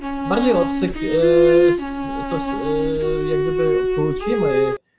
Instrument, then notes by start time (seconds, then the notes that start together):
viola
0.00 C#4
0.95 D#4
1.21 F4
1.78 C#4
3.01 F#4
4.20 G#4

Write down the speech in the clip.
bardziej od sek- e, s- to, e, jak gdyby płci mojej